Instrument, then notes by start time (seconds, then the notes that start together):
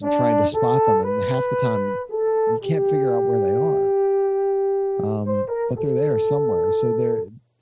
horn
0.01 D4
0.52 A4
1.03 B4
2.09 A4
2.61 G4
5.25 C5
5.48 A#4
5.76 A4